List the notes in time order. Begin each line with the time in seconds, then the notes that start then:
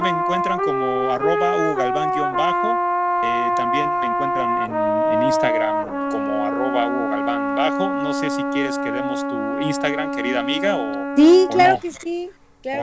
0.00 F4
0.58 G4
1.20 G#4
1.76 F#4
2.33 F4
4.69 D#4
5.87 C#4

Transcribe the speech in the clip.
me encuentran como arroba Hugo Galván, guion bajo. Eh, también me encuentran en, en Instagram como arroba Hugo Galván bajo. No sé si quieres que demos tu Instagram, querida amiga, o Sí, ¿O claro no? que sí, claro